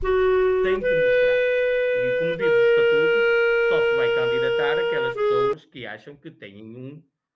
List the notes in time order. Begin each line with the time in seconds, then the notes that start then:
0.02 F#4
0.81 B4
2.39 A#4
5.15 G#4